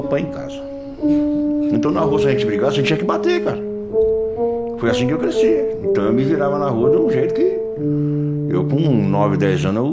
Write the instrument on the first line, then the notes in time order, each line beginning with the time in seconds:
tuba
0.00 C#4
1.00 D4
1.96 G#3
3.91 A3
4.35 A#3
4.86 B3
5.32 A3
5.82 G3
6.80 A3
7.77 D3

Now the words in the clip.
apanha em casa. Então na rua, se a gente brigasse, a gente tinha que bater, cara. Foi assim que eu cresci. Então eu me virava na rua de um jeito que. Eu com 9, 10 anos,